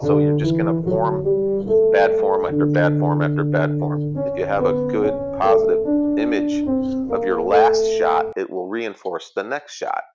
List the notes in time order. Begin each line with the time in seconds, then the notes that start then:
0.02 D3
0.41 E3
0.85 F#3
1.23 G3
1.67 A3
2.49 D3
4.15 C#4
4.59 B3
5.01 C#4
5.44 A3
5.84 D4
6.66 C4
7.09 A#3
7.49 A3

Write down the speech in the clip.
So you're just going to form bad form after bad form after bad form. If you have a good, positive image of your last shot, it will reinforce the next shot.